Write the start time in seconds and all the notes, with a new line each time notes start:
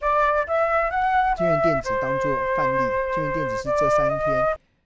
0.01 D5
0.47 E5
0.90 F#5
1.37 E5
1.84 C5
3.65 D5
4.09 D#5